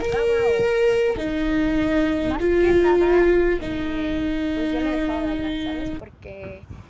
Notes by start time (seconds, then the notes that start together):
0.00 A#4
1.16 D#4
2.39 F4
3.61 D#4